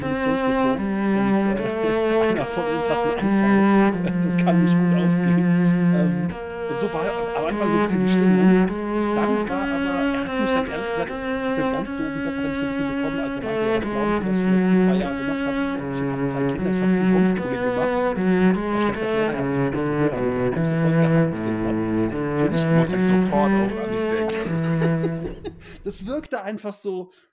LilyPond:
\new Staff \with { instrumentName = "cello" } { \time 4/4 \tempo 4 = 76 c'4 g4 a4 ais4 | g4 f2. | ais4. gis8 fis4 gis4 | cis'4 c'8 ais8 c'4 cis'4~ |
cis'4 a8 gis8 fis4 cis'4 | cis4 fis4 b4 fis8 gis8 | a8 cis8 d8 b,8 e4 a,4 | d8 e8 fis8 g8 a4 e4 | }